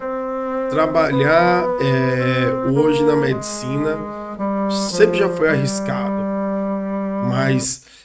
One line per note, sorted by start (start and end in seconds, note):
0.00 1.08 C4
1.10 2.18 B3
2.18 2.72 C4
2.74 3.29 A#3
3.29 4.37 G#3
4.37 4.90 G3
4.90 5.45 F3
5.46 7.65 G3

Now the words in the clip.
Trabalhar é, hoje na medicina sempre já foi arriscado, mas